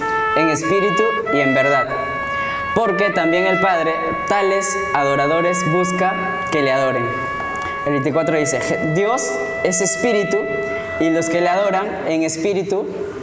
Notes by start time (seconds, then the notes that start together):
0.00 A4
0.61 C#5
1.25 E5
1.88 C#5
2.83 D5
3.12 E5
3.73 C#5
8.12 E5